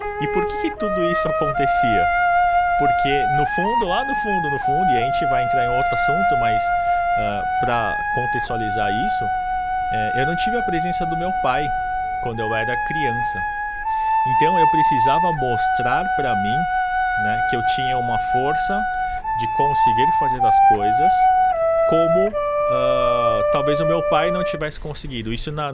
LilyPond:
\new Staff \with { instrumentName = "flute" } { \time 4/4 \tempo 4 = 78 gis'4 dis''4 f''2 | fis''8 gis''16 ais''16 gis''4 fis''8 f''4.~ | f''4. fis''8 gis''4 fis''4~ | fis''1 |
gis''2 a''2 | fis''1~ | fis''4 a''4. g''8 fis''4 | e''4 d''2. | }